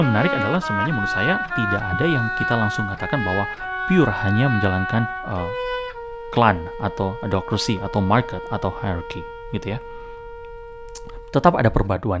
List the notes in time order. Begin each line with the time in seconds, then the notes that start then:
0.00 C#4
0.60 D#4
0.89 F#4
1.49 F4
1.80 F#4
2.98 G#4
3.57 F#4
5.37 B4
5.94 A#4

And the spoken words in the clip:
yang menarik adalah sebenarnya menurut saya tidak ada yang kita langsung katakan bahwa pure hanya menjalankan uh, clan atau adocracy atau market atau hierarchy gitu ya tetap ada perpaduan